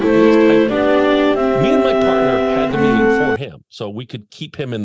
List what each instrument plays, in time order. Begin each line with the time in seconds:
0.00 double bass A3, viola E4, horn A4, clarinet C5
0.69 double bass B3, viola D4, horn G4, clarinet D5
1.34 double bass C4, viola C4, clarinet E5
2.02 double bass B3
2.71 double bass A3, horn A4, clarinet F#5